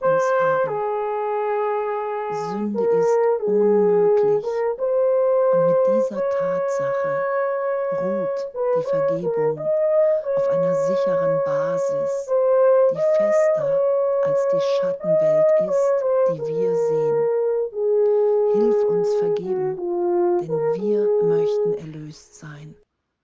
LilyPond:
\new Staff \with { instrumentName = "horn" } { \time 4/4 \tempo 4 = 88 c''4 gis'2. | ais'4 gis'4. ais'8 c''4~ | c''4 cis''2.~ | cis''8 b'8 cis''8 ais'8 dis''4 cis''4~ |
cis''2 c''4 dis''4 | cis''2 dis''4 cis''8 c''8 | ais'2 gis'2~ | gis'8 fis'8 f'4 ais'8 gis'4. | }